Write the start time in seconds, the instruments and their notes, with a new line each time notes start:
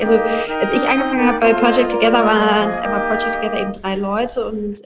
0.00 bassoon D#3, clarinet A#3, oboe G4, flute D#5
0.45 bassoon D#4, clarinet A#4, oboe D#5, flute G5
0.71 bassoon D4
0.94 bassoon C4, clarinet D#4
1.16 bassoon A#3, oboe D5
1.40 bassoon A3, clarinet F4, oboe C5, flute F5
1.65 flute D#5
1.88 bassoon A#3, oboe A#4, flute D5
2.12 bassoon G#3
2.34 bassoon G3, clarinet A#3, flute D#5
2.57 bassoon F3, oboe G#4
2.82 bassoon D#3, oboe G4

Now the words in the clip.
Also als ich angefangen habe bei Project Together, war, war Project Together eben drei Leute und